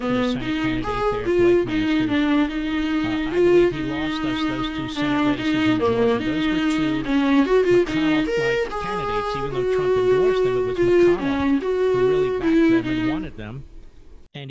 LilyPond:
\new Staff \with { instrumentName = "viola" } { \time 4/4 \tempo 4 = 145 b4 dis'4 gis'4 f'4 | dis'4 d'4 dis'2 | f'4 dis'2. | d'4 dis'4 ais4 dis'4~ |
dis'4 cis'4 fis'8 f'8 dis'4 | ais'4 gis'2 fis'4~ | fis'2 f'4 cis'4 | fis'2 e'4 dis'4 | }